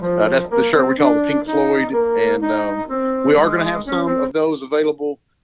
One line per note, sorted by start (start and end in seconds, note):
0.00 0.48 F3
0.50 0.74 A#3
0.74 0.97 C4
0.97 1.45 D4
1.46 1.92 D#4
1.92 2.39 A#3
2.40 2.88 D#4
2.88 3.36 C4
3.36 3.84 G#3
3.85 4.05 C#4
4.05 4.29 C4